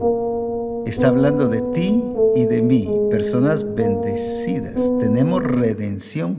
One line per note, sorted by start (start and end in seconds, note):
0.00 0.95 A#3
0.97 2.14 B3
2.14 2.84 A3
2.84 3.78 G#3
3.78 4.74 A#3
4.75 5.70 B3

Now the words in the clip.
Está hablando de ti y de mí, personas bendecidas. Tenemos redención